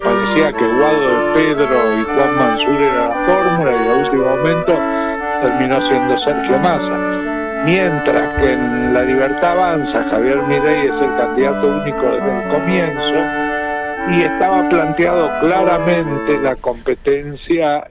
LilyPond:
<<
  \new Staff \with { instrumentName = "flute" } { \time 4/4 \tempo 4 = 116 d''4 cis''4 d''4 e''4 | fis''8 g''8 a''4 g''4 fis''4 | d''4 e''4 fis''4 g''4 | fis''4 d''4 e''4 fis''4~ |
fis''1 | g''4 fis''4 e''2~ | e''4 fis''2 g''4 | fis''4 e''4 d''4 cis''4 | }
  \new Staff \with { instrumentName = "oboe" } { \time 4/4 ais'4 a'2 cis''4 | d''4 e''4 d''4 cis''4 | b'4 a'2 g'4 | a'1~ |
a'1 | b'4 fis'4 b'4 a'4~ | a'1~ | a'4 b'4 a'8 gis'8 a'4 | }
  \new Staff \with { instrumentName = "clarinet" } { \time 4/4 g'8 f'8 e'4 f'4 a'4~ | a'2 d'8 e'8 fis'4~ | fis'4 e'4 d'8 cis'8 d'4 | cis'4 d'4. cis'8 d'4~ |
d'1~ | d'2. cis'8 b8 | cis'4 d'2 e'4 | d'4 b4 e'2 | }
  \new Staff \with { instrumentName = "bassoon" } { \time 4/4 g4 a4 d4 a4 | d'4. cis'8 b4 ais4 | b4 cis'4 d'4 b4 | a8 g8 fis4 a4 d4~ |
d2 d'4 cis'4 | b4 a4 g4 a8 g8 | fis8 e8 d4 d'4 cis'4 | d'4 gis4 e4 a4 | }
>>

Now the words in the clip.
Parecía que Guado de Pedro y Juan Mansur era la fórmula y a último momento terminó siendo Sergio Massa. Mientras que en La Libertad Avanza, Javier Milei es el candidato único desde el comienzo y estaba planteado claramente la competencia